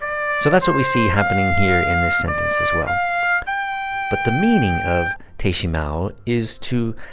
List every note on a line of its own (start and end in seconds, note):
0.00 0.57 D5
0.61 1.15 C5
1.15 2.27 F5
2.27 2.84 D5
2.86 3.43 F5
3.46 5.16 G5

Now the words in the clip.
So that's what we see happening here in this sentence as well. But the meaning of teshimau is to